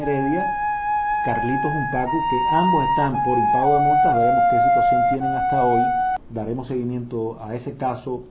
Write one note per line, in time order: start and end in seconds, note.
0.00 2.05 G#5
2.05 3.08 A#5
3.12 3.63 G#5
3.63 4.13 F#5
4.13 5.16 F5
5.18 6.16 F#5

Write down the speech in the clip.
Heredia, Carlitos Umpacu, que ambos están por impago de multas, veremos qué situación tienen hasta hoy, daremos seguimiento a ese caso.